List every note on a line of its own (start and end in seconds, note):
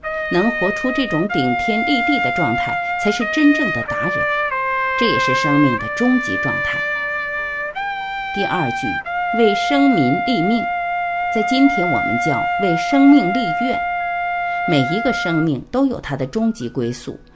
0.03 1.29 D#5
1.29 3.19 F5
3.19 3.84 D#5
3.87 4.50 D5
4.50 5.78 C5
5.78 7.72 D5
7.74 9.04 G5
9.05 15.48 F5